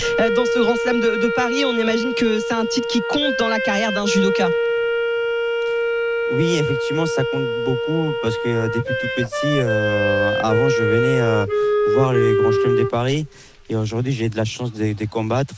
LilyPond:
\new Staff \with { instrumentName = "clarinet" } { \time 4/4 \tempo 4 = 149 ais'1~ | ais'1 | c''2 ais'2~ | ais'1~ |
ais'1~ | ais'2 c''4 d''4 | c''2 ais'2~ | ais'8 gis'4. g'2 | }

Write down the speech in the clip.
euh, dans ce Grand Slam de, de Paris. On imagine que c'est un titre qui compte dans la carrière d'un judoka. Oui, effectivement, ça compte beaucoup parce que depuis tout petit, euh, avant, je venais euh, voir les grands chelems de Paris. Et aujourd'hui, j'ai de la chance de, de combattre.